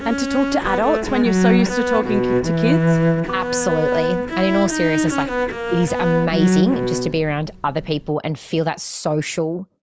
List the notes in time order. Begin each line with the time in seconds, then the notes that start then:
0.00 C#4
0.65 B3
0.83 A3
1.08 G#3
1.24 F#3
1.68 B3
2.04 B2
2.42 E3
3.27 B3
4.29 E4
4.69 D#4
5.09 C#4
5.28 B3
5.51 A#3
5.87 B3
6.30 F#3
6.70 B2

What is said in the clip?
And to talk to adults when you're so used to talking to kids. Absolutely. And in all seriousness, like it is amazing just to be around other people and feel that social